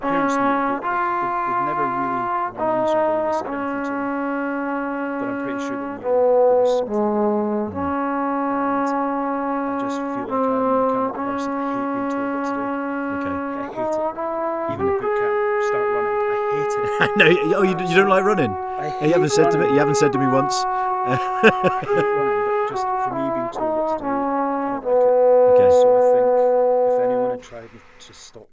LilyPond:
\new Staff \with { instrumentName = "trombone" } { \time 4/4 \tempo 4 = 70 cis'4 f'2 dis'4 | cis'2. b4 | gis4 cis'2. | c'4 cis'2. |
dis'8 e'8. g'16 gis'2~ gis'8~ | gis'8 fis'2 gis'4 fis'8~ | fis'4. gis'4 fis'8 e'8 dis'8 | cis'4 b2. | }